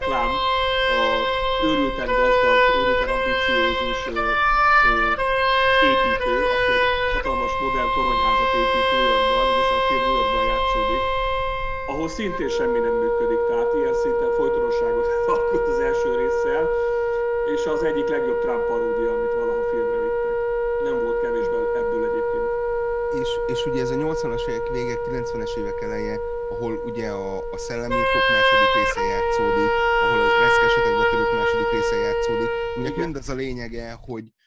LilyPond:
\new Staff \with { instrumentName = "oboe" } { \time 4/4 \tempo 4 = 58 c''2 b'4 c''4 | d''4 c''4 b'4 c''4~ | c''1 | ais'1~ |
ais'1~ | ais'1~ | ais'2. c''4 | ais'1 | }